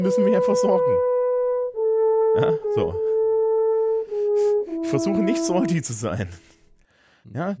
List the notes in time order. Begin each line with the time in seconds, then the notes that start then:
0.00 B4
1.74 A4
2.61 G#4
2.91 A4
4.07 G#4
4.67 E4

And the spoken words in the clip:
müssen wir ja versorgen. Ja, so. Ich versuche nicht salty zu sein. Ja,